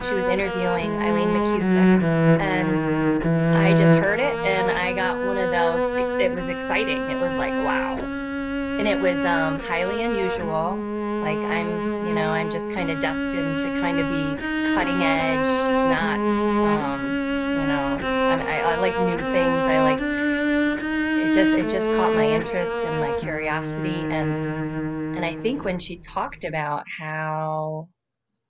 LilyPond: \new Staff \with { instrumentName = "cello" } { \time 4/4 \tempo 4 = 75 b8 ais8 gis4 fis8 e8 dis4 | e4 ais4 b2 | c'2 cis'2 | ais4 gis2. |
cis'2 dis'8 cis'8 c'4 | gis4 cis'4. c'8 ais4 | c'4 d'4 dis'4 a4 | ais4 dis2. | }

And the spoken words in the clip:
She was interviewing Eileen McKusick, and I just heard it, and I got one of those. It, it was exciting. It was like wow, and it was um, highly unusual. Like I'm, you know, I'm just kind of destined to kind of be cutting edge, not, um, you know, I'm, I, I like new things. I like it. Just it just caught my interest and my curiosity, and and I think when she talked about how